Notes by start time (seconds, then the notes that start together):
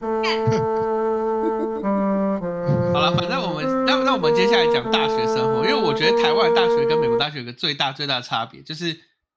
0.01 A3
1.82 G3
2.40 F3
3.59 C4
4.21 A#3
4.82 A3
6.00 A#3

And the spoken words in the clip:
干好了，反正我们那那我们接下来讲大学生活，因为我觉得台湾的大学跟美国大学有个最大最大的差别，就是